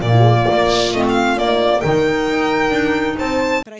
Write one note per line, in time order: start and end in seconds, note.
0.00 0.46 A#2
0.00 0.94 A#3
0.00 1.80 F4
0.00 0.92 D5
0.51 0.94 A#3
0.92 1.37 A3
0.92 1.36 C4
0.92 1.03 D#5
1.08 1.38 F5
1.36 1.81 A#3
1.36 1.82 A#3
1.36 1.80 D5
1.80 2.29 D#3
1.80 3.63 D#4
1.80 3.16 A#4
1.80 3.16 G5
2.29 2.70 D#4
2.70 3.15 D4
3.17 3.63 C4
3.17 3.63 C5
3.17 3.63 A5